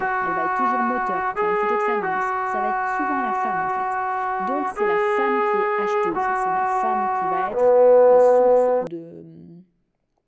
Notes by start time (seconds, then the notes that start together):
0.00 F#4
1.36 G#4
2.02 F#4
4.76 G#4
6.14 F#4
7.52 B3